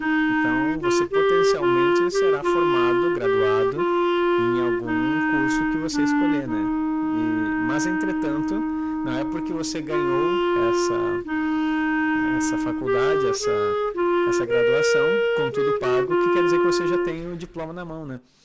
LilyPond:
\new Staff \with { instrumentName = "clarinet" } { \time 4/4 \tempo 4 = 112 dis'4. f'8 g'4 f'4 | g'8 f'4. g'4 f'4~ | f'4 dis'2 d'4 | dis'1~ |
dis'2~ dis'8 f'4.~ | f'4 dis'2. | g'4 gis'4 f'4 ais'4~ | ais'4 gis'8 fis'8 f'2 | }